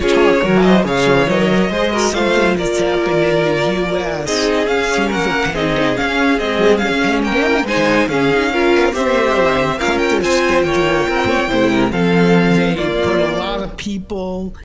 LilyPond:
<<
  \new Staff \with { instrumentName = "violin" } { \time 4/4 \tempo 4 = 141 cis''4. dis''8 f''4 dis''4~ | dis''4 f''4 d''2~ | d''2 dis''4 f''4 | fis''4 dis''4 f''4 dis''4 |
f''4 g''4 gis''4 f''4~ | f''4 e''2 f''8 g''8 | gis''4 g''2. | f''2 d''2 | }
  \new Staff \with { instrumentName = "violin" } { \time 4/4 gis'4 ais'8 c''8 cis''2 | c''8 ais'8 c''4 ais'2~ | ais'2 gis'2 | ais'4 gis'2.~ |
gis'4 ais'4 c''4 gis'4 | ais'4 c''2 ais'4 | c''4 cis''4 ais'8 cis''8 c''8 ais'8 | a'2 f'2 | }
  \new Staff \with { instrumentName = "viola" } { \time 4/4 f'4 fis'4 gis'4 ais'4 | gis'8 fis'8 f'2.~ | f'2 dis'4 cis'4~ | cis'4 dis'4 cis'4 gis4 |
cis'2 dis'4 cis'8 dis'8 | f'4 g'2 f'4~ | f'2. e'4 | c'2 ais2 | }
  \new Staff \with { instrumentName = "cello" } { \time 4/4 cis'4 fis4 cis4 fis4 | gis4 a4 ais2~ | ais2 c'4 cis'4 | ais4 c'4 cis'4 c'4 |
cis'4 ais4 gis4 cis'4~ | cis'4 c'2 cis'4 | c'4 ais4 c'4 c4 | f2 ais2 | }
>>